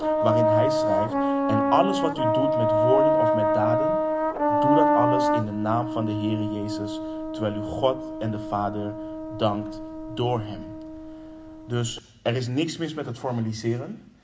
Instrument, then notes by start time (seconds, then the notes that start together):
trombone
0.00 D#4
1.09 C#4
2.16 D#4
4.35 D4
5.42 D#4